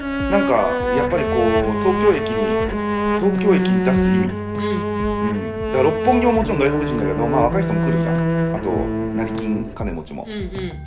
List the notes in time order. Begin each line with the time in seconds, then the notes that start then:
0.00 C#4
0.57 B3
1.12 A3
1.64 G#3
2.14 A3
2.72 G#3
3.21 F#3
4.30 G#3
5.34 A3
6.42 D3
7.49 E3
8.59 A2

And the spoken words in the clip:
なんかやっぱりこう東京駅に東京駅に出す意味、うん。うん。うん、だから六本木ももちろん外国人だけど、まあ、若い人も来るじゃん。あと成金金持ちも、うんうん。